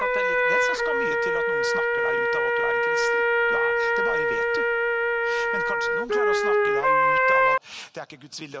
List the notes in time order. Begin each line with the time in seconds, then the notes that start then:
0.00 B4
0.77 A#4
6.09 G#4
6.82 C5